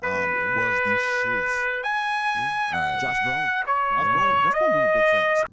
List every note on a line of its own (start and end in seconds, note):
0.02 1.83 B4
1.83 2.73 G#5
2.73 3.64 F#5
3.66 4.53 C#5
4.53 5.44 D#5